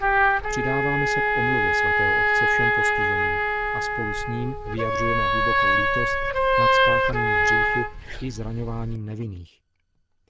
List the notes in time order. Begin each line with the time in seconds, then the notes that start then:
0.00 G4
0.43 G#4
4.77 C#5
6.34 C5
7.13 G#4